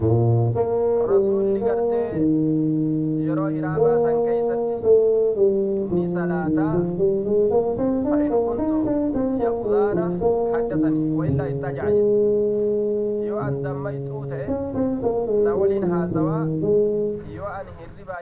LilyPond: \new Staff \with { instrumentName = "tuba" } { \time 4/4 \tempo 4 = 112 ais,4 ais4 g4 ais4 | dis2. ais4~ | ais4 a4 g4 f4 | dis8 f8 g8 gis8 ais8 c'8 d'8 ais8 |
dis'8 d'8 c'8 ais8 gis8 f8 ais4 | dis4 cis4 gis2~ | gis4 cis2 cis'8 c'8 | ais8 gis8 g8 f8 dis4 gis4 | }